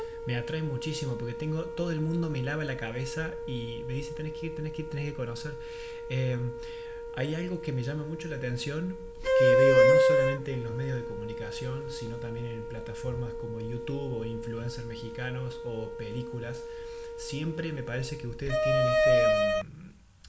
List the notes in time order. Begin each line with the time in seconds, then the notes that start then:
0.00 A#4
9.24 C5
10.36 A#4
18.49 D#5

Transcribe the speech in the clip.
me atrae muchísimo porque tengo, todo el mundo me lava la cabeza y me dice, tenés que ir, tenés que ir, tenés que conocer. Eh, hay algo que me llama mucho la atención que veo no solamente en los medios de comunicación, sino también en plataformas como YouTube o influencers mexicanos o películas, siempre me parece que ustedes tienen este mm,